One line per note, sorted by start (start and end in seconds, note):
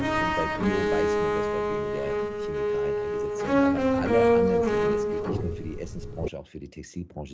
0.00 0.60 D#4
0.61 3.46 G#3
3.46 3.76 C#4
3.76 4.06 C4
4.06 4.66 A#3
4.66 5.26 G#3